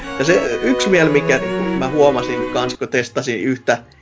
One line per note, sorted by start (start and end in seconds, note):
0.00 0.47 A#3
0.00 0.45 C#4
0.00 0.48 C#5
0.00 0.24 F#5
0.26 0.47 E5
0.47 0.92 B3
0.47 0.93 F#4
0.47 1.39 B4
0.47 0.92 D#5
0.92 1.38 E3
0.92 1.38 G#4
0.92 1.83 C#5
1.38 1.84 F#3
1.38 1.61 F#4
1.38 1.81 A#4
1.61 1.83 E4
1.81 2.75 B2
1.81 2.74 D#4
1.81 2.72 F#4
1.81 2.75 B4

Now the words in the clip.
Ja se yksi vielä, mikä niin kuin mä huomasin kans, kun testasin yhtä